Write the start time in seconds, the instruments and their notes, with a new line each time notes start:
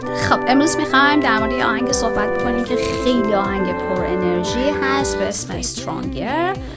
0.00 tuba B3, trombone D4, horn G4, trumpet D5
0.88 trombone C4, tuba C4, trumpet E5
1.78 tuba G3, trombone B3, trumpet D5
2.24 horn F4
2.67 tuba A3, trombone C4, horn E4, trumpet C5
3.14 tuba G3
3.55 tuba F#3, trombone D4, horn A4
4.41 tuba G3, horn G4, trumpet B4